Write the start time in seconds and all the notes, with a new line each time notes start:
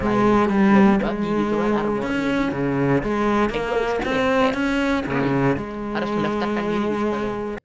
0.01 G#3
0.49 G3
1.02 G#3
2.02 C#4
2.52 C#3
3.03 G#3
3.49 A#3
4.05 C4
4.53 C#4
5.06 C#3
5.56 G#3